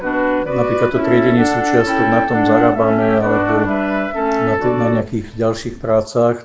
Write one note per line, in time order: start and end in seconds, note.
0.00 0.45 B2
0.00 0.47 D4
0.00 0.45 F#4
0.00 0.44 B4
0.44 0.91 B3
0.44 0.92 F#4
0.44 1.02 B4
0.44 0.90 D5
0.91 1.37 C#4
0.91 1.36 E4
0.91 1.36 E5
1.02 2.97 A4
1.36 1.82 D4
1.36 1.81 D4
1.36 1.82 F#5
1.81 2.26 C#4
1.81 2.28 E4
1.87 2.29 G5
2.29 2.75 D4
2.29 2.77 D4
2.29 2.74 F#5
2.74 3.21 A3
2.74 3.21 C#4
2.74 3.20 E5
2.98 3.20 G4
3.20 3.44 B3
3.20 4.12 D4
3.20 3.67 F#4
3.20 3.65 D5
3.46 3.64 A3
3.64 4.09 G3
3.64 4.14 B4
3.64 4.58 E5
4.12 4.58 A3
4.12 4.56 C#4
4.12 5.06 A4
4.56 5.04 D3
4.56 5.02 F#4
4.56 5.05 D5